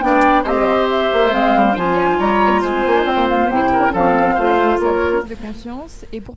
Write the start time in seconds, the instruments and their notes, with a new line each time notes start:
0.00 bassoon B3, clarinet D4, oboe D5, flute G5
0.43 bassoon C4, clarinet G4, oboe C5, flute D#5
0.89 flute E5
1.12 bassoon A#3
1.30 bassoon G#3, clarinet C4, flute F5
1.55 bassoon G3
1.76 bassoon F3, clarinet F4, flute G#5
2.18 bassoon G3, oboe C#5, flute A#5
2.61 bassoon G#3, oboe C5, flute G#5
2.86 bassoon A#3
3.04 bassoon C4, flute G5
3.28 flute F5
3.48 bassoon C3, clarinet E4, flute G5
3.72 oboe A#4
3.92 bassoon F3, clarinet C4, oboe A4, flute F5
4.34 bassoon A3, clarinet F4, oboe C5
4.79 bassoon A#3, oboe A#4, flute C#5